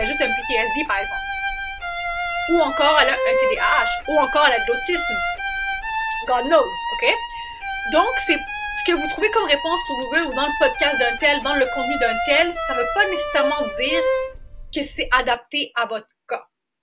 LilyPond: \new Staff \with { instrumentName = "violin" } { \time 4/4 \tempo 4 = 134 g''4 a''4 g''2 | f''2 e''4 c''4 | f''4 g''2 f''4 | g''4 a''4 ais''2~ |
ais''4 g''2 gis''4 | g''8 ais''2~ ais''8 a''4 | g''4 a''8 g''8 f''2 | e''4 d''2 c''4 | }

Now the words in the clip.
a juste un PTSD, par exemple. Ou encore, elle a un TDAH, ou encore, elle a de l'autisme. God knows, OK? Donc, c'est ce que vous trouvez comme réponse sur Google ou dans le podcast d'un tel, dans le contenu d'un tel, ça ne veut pas nécessairement dire que c'est adapté à votre